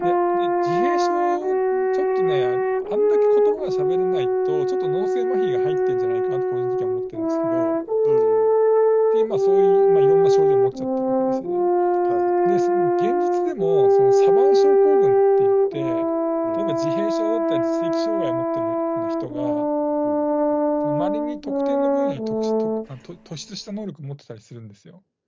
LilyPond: \new Staff \with { instrumentName = "horn" } { \time 4/4 \tempo 4 = 84 f'2 fis'2 | gis'4 fis'2.~ | fis'2 e'4 a'4~ | a'4 g'2 c'4 |
f'2. g'4~ | g'2 e'2~ | e'2. d'4~ | d'2 cis'4 a4 | }